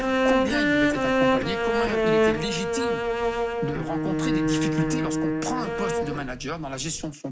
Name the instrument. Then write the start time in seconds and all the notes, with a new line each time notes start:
cello
0.00 C4
0.50 D4
0.94 C4
1.42 A#3
1.89 A3
2.34 A#3
3.76 D#3
5.64 A#3